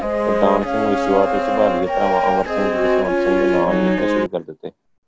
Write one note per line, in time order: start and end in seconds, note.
0.00 0.62 G#3
0.00 1.85 G#4
0.00 0.61 C5
0.00 0.62 D#5
0.62 1.23 C#4
0.62 2.46 C#5
0.62 1.86 F5
1.23 1.83 C4
1.83 2.44 A#3
1.83 2.46 A#4
1.83 2.43 G5
2.43 3.05 C4
2.43 2.74 G#4
2.43 3.05 D#5
2.43 4.26 G#5
2.74 3.04 F#4
3.05 3.67 C#4
3.05 3.68 F4
3.05 3.97 C#5
3.67 3.97 F#3
3.67 4.26 D#4
3.97 4.26 G#3
3.97 4.26 C5